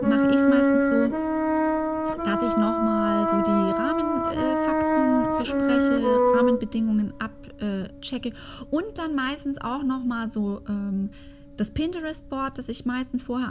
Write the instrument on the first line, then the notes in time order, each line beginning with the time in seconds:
bassoon
0.00 C#4
1.10 D#4
2.17 E4
4.34 D#4
5.47 C#4
6.00 B3
6.55 C#4